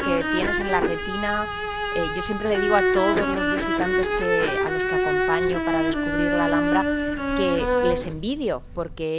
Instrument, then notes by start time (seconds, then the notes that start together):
cello
0.00 C#4
0.21 D#4
0.46 F4
0.61 G4
0.85 G#4
2.54 F#4
2.96 E4
3.20 C#4
3.37 D4
3.60 E4
3.82 F#4
4.03 G#4
4.22 A4
4.47 G4
4.67 F#4
5.52 E4
5.93 D4
7.17 C#4
7.58 B3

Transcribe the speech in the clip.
que tienes en la retina. Eh, yo siempre le digo a todos los visitantes que, a los que acompaño para descubrir la Alhambra que les envidio, porque